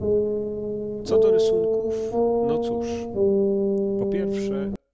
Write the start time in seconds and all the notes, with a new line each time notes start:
0.00 G#3
1.08 A3
2.11 A#3
3.14 G3